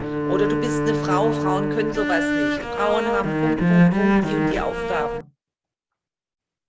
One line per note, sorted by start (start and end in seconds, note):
0.00 1.94 D3
1.94 2.59 D4
2.61 3.24 A#3
3.24 3.57 D#3
3.60 3.92 F3
3.92 4.23 G3
4.23 4.55 D#3
4.57 5.21 A#3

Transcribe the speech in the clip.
Oder du bist eine Frau, Frauen können sowas nicht. Frauen haben Punkt, Punkt, Punkt, die und die Aufgaben.